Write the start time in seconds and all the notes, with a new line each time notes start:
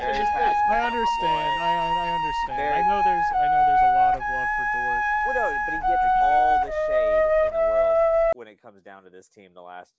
0.00 G#5
0.81 A#5
2.48 G#5
3.32 F#5
4.19 G#5
5.81 F#5
6.66 D#5
7.50 E5